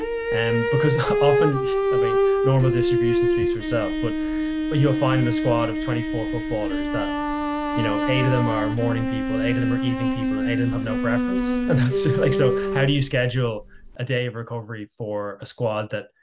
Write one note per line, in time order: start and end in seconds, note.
0.00 1.03 A#4
1.03 1.52 G#4
1.52 2.56 G4
2.60 3.59 F4
3.59 6.69 D#4
6.69 8.76 D4
8.78 10.85 C4
10.88 11.89 B3
11.89 12.93 G3